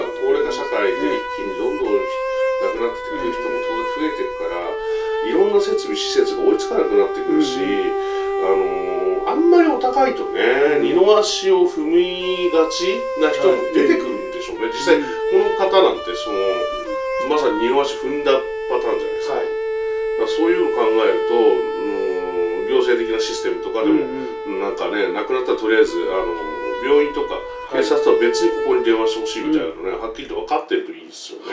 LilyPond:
\new Staff \with { instrumentName = "violin" } { \time 4/4 \tempo 4 = 65 b'2 c''4 b'4~ | b'4 a'4 g'2~ | g'1~ | g'4~ g'16 c''2~ c''8 ais'16~ |
ais'16 a'4 d''4 c''8 ais'8 a'8.~ | a'1~ | a'1 | b'2 a'2 | }